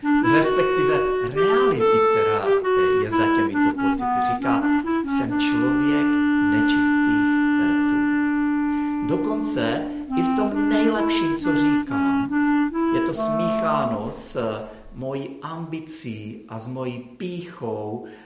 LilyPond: \new Staff \with { instrumentName = "clarinet" } { \time 4/4 \tempo 4 = 137 d'8 e'8 fis'2 g'4 | a'4. g'8 fis'4 e'4 | d'8 cis'8 b4 cis'8 d'8 e'8 cis'8 | d'1~ |
d'1~ | d'2. c'4 | d'4 e'4 d'4 cis'4 | d'4 e'4 a2 | }